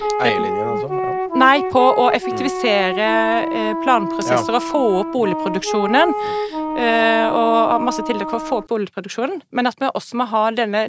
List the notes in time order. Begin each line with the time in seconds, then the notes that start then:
0.00 G#4
0.86 F#4
1.28 E4
1.51 F#4
1.74 G#4
2.18 F#4
3.01 E4
5.19 D#4
5.62 G#4
6.48 D#4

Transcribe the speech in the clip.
Eierlinjen, altså. Ja. Nei, på å effektivisere eh, planprosesser og få opp boligproduksjonen. Mm. og masse tiltak for å få opp boligproduksjonen, men at vi også må ha denne,